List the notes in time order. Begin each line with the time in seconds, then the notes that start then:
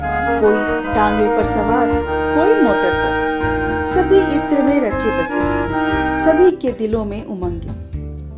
0.00 G#3 B3 G#4 F5
0.22 A#3 C#4
0.39 B3 D#4 F#4 D#5
0.66 A#3
0.82 G#3 B4 F5
1.23 A#3 A#4
1.66 D4
2.03 D#3 D#4 G5
4.08 D#4
4.49 D4
4.86 C4 C5 G#5
5.28 D4 F4 A#4
5.67 D#4 G5